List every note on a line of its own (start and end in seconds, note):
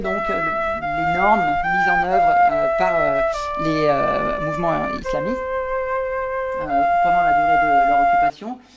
0.03 0.81 E5
0.81 1.62 F5
1.62 2.04 G5
2.11 2.50 F5
2.50 3.33 E5
3.33 5.00 D5
5.03 6.67 C5
6.67 8.30 F5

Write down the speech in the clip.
donc les normes mises en œuvre par les mouvements islamistes. Pendant la durée de leur occupation.